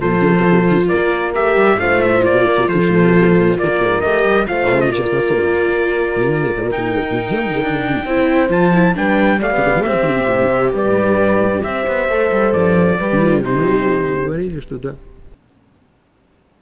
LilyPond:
<<
  \new Staff \with { instrumentName = "trumpet" } { \time 4/4 \tempo 4 = 134 c''2 d''4 e''4 | f''8 e''8 d''4 c''2 | d''4 dis''4 f''8. dis''16 d''4~ | d''2. g''4~ |
g''2. a''4 | g''4 f''4 e''2 | d''2 e''2 | d''2 c''2 | }
  \new Staff \with { instrumentName = "horn" } { \time 4/4 a'2 ais'2 | c''4. ais'8 a'2 | ais'2 c''4 ais'4~ | ais'1~ |
ais'2 c''2 | b'4 d''4 c''2 | b'2 c''2~ | c''4 b'4 g'2 | }
  \new Staff \with { instrumentName = "viola" } { \time 4/4 f'2. g'4 | f'1~ | f'4 g'4 f'2~ | f'2. dis'4~ |
dis'2 e'4 f'8 e'8 | d'4 g'2.~ | g'2. a'4~ | a'4 g'8 f'8 dis'2 | }
  \new Staff \with { instrumentName = "cello" } { \time 4/4 f2 ais4 a8 g8 | a4 ais4 f2 | ais4 a8 g8 a4 ais4~ | ais2. dis'4~ |
dis'4 d'4 c'4 f4 | g4 a16 b8. c'4 c4 | g2 c'8 b8 a8 g8 | f4 g4 c2 | }
>>